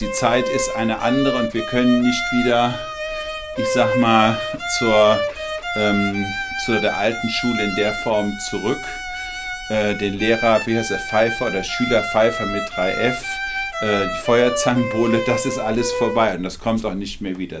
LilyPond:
\new Staff \with { instrumentName = "violin" } { \time 4/4 \tempo 4 = 118 c''2 d''4 dis''4 | f''4 dis''2 c''4 | dis''4 f''4 d''8 dis''8 f''4 | g''2 f''2 |
fis''1 | g''8. a''16 g''2 f''4 | e''4 f''4 g''4 e''4 | d''4 c''2 b'4 | }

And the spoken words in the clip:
Die Zeit ist eine andere und wir können nicht wieder ich sag mal, zur, ähm, zu der alten Schule in der Form zurück. Äh, den Lehrer, wie heißt er, Pfeiffer oder Schüler Pfeiffer mit 3F, äh, die Feuerzangenbowle, das ist alles vorbei und das kommt auch nicht mehr wieder.